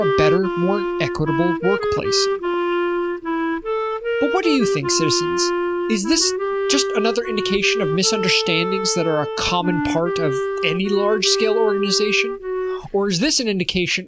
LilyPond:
\new Staff \with { instrumentName = "clarinet" } { \time 4/4 \tempo 4 = 150 g'4 f'2 e'4 | ais'8 gis'8 g'4 f'2 | e'4 a'4 ais'4 a'8 g'8 | f'2. e'8 fis'8 |
g'2 fis'4 g'4 | a'1 | d'4 g'2 fis'4 | g'2. fis'4 | }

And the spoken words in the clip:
a better, more equitable workplace. Unquote. But what do you think, citizens? Is this just another indication of misunderstandings that are a common part of any large scale organization? Or is this an indication